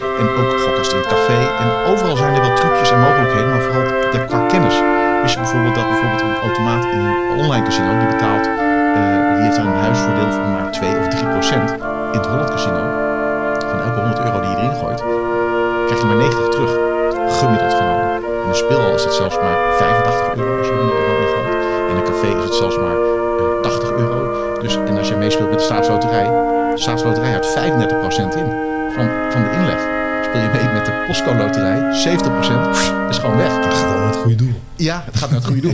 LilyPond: <<
  \new Staff \with { instrumentName = "flute" } { \time 4/4 \tempo 4 = 56 e''4 f''4 g''8 f''8 e''4 | f''4 g''4 a''4 g''4 | f''4 e''2 d''4~ | d''2.~ d''8 dis''8 |
f''4 d''4 f''4 dis''4~ | dis''4 d''2 dis''4 | f''4 g''2 dis''4~ | dis''4 e''4 dis''2 | }
  \new Staff \with { instrumentName = "oboe" } { \time 4/4 c''2 d''4. c''8 | a'4 c''2 a'4~ | a'4 ais'4 a'8 g'8 f'4~ | f'2 ais'2 |
c''4 ais'4 d''4 c''4~ | c''4 ais'2.~ | ais'2. gis'4~ | gis'2 ais'4 c''4 | }
  \new Staff \with { instrumentName = "clarinet" } { \time 4/4 g'4 a'4 g'2 | f'4 e'4 f'4 e'4 | d'2 cis'4 a4~ | a4 ais4 f'2~ |
f'4. g'8 gis'4 g'4 | f'2. dis'4~ | dis'8 d'8 dis'2.~ | dis'4 cis'2 c'4 | }
  \new Staff \with { instrumentName = "bassoon" } { \time 4/4 c'4 a4 b4 c'4 | d'4 e'4 f'4 cis'4 | d'4 g4 a4 d4~ | d2 ais,4 ais4 |
a4 ais4 b4 c'8 ais8 | a4 ais4 gis4 g8 dis8 | ais4 dis2 c'4~ | c'4 cis'4 g4 a4 | }
>>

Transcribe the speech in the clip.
En ook gokkasten in het café. En overal zijn er wel trucjes en mogelijkheden, maar vooral daar qua kennis. Wist je bijvoorbeeld dat bijvoorbeeld een automaat in een online casino, die betaalt, die heeft daar een huisvoordeel van maar 2 of 3 procent. In het Holland Casino, van elke 100 euro die je erin gooit, krijg je maar 90 terug. Gemiddeld genomen. In een speelhal is dat zelfs maar 85 euro als je er 100 euro ingooit. In een café is het zelfs maar eh, 80 euro. Dus, en als je meespeelt met de staatsloterij, de staatsloterij houdt 35% in van, van de inleg. Speel je mee met de Postco loterij, 70% is gewoon weg. Het gaat allemaal het goede doel. Ja, het gaat naar het goede doel.